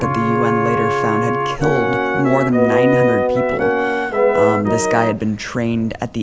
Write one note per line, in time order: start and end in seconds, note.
0.00 1.59 C#3
0.00 1.59 F4
0.00 1.59 G#4
0.00 1.59 C#5
1.59 2.50 A#3
1.59 2.52 C#4
1.59 4.10 F#4
1.59 2.24 F#5
2.24 2.51 E5
2.50 3.56 B3
2.50 3.31 D#5
3.35 3.59 E5
3.56 4.10 A#3
3.56 4.09 C#4
3.56 4.12 F#5
4.10 4.63 G#3
4.10 4.64 B3
4.10 4.63 B4
4.10 4.64 E5
4.63 5.17 F#3
4.63 5.17 D#4
4.63 5.16 A#4
4.63 5.17 D#5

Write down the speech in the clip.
that the UN later found had killed more than 900 people. Um, this guy had been trained at the